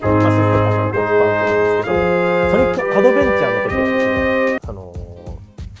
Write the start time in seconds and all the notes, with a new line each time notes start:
0.00 G#2 C4 D#4 G#4
0.92 G#3 D#4 G#4 C5
1.83 F3 G#4 C5 F5
2.77 G3 G4 B4 D5
3.68 C4 C5 D#5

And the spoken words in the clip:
まあ疾走感のあるポップパンクなんですけどもソニックアドベンチャーの時はですねその